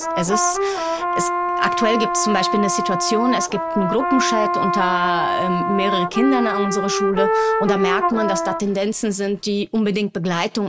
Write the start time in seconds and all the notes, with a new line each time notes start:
0.00 E4
0.29 F4
0.54 G4
0.76 E4
1.00 F4
3.52 E4
3.99 F4
6.13 G4
7.15 A4
7.65 G4
8.00 F4
8.12 E4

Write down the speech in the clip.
Es ist es Aktuell gibt es zum Beispiel eine Situation, es gibt einen Gruppenchat unter ähm, mehrere Kindern an unserer Schule und da merkt man, dass da Tendenzen sind, die unbedingt Begleitung